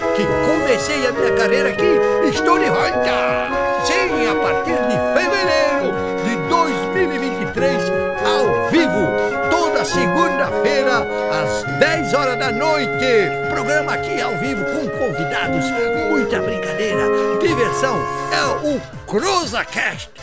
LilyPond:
<<
  \new Staff \with { instrumentName = "trumpet" } { \time 4/4 \tempo 4 = 103 e''2 dis''2 | fis''4 gis''2 fis''4 | gis''2 fis''2~ | fis''4 gis''2 fis''4 |
f''8 fis''8 gis''4 fis''2 | f''1~ | f''4. dis''8 f''2 | dis''2 cis''2 | }
  \new Staff \with { instrumentName = "horn" } { \time 4/4 b'4 cis''2 b'4 | ais'4 dis''4 cis''8 b'8 ais'4 | dis''4 cis''4 ais'2~ | ais'4 cis''4 c''8 cis''8 dis''8 c''8 |
gis'4 cis''2 c''4 | gis'1~ | gis'2. ais'4~ | ais'4 gis'2. | }
  \new Staff \with { instrumentName = "trombone" } { \time 4/4 gis'2 ais'4 gis'4 | fis'2 f'4 fis'4~ | fis'4 f'4 cis'2~ | cis'4 gis'4 fis'8 f'8 dis'4 |
cis'8 dis'8 f'4 dis'8 cis'8 dis'4 | cis'1~ | cis'1~ | cis'4 c'4 f'2 | }
  \new Staff \with { instrumentName = "tuba" } { \time 4/4 e'8 dis'8 cis'4 g4 gis4 | dis'8 cis'8 b4 cis'4 dis'8 cis'8 | b4 cis'4 fis2~ | fis4 f8 fis8 gis8 ais8 c'8 gis8 |
cis'4 f8 fis8 gis2 | cis1~ | cis4 cis'4. c'8 ais8 gis8 | fis4 gis4 cis2 | }
>>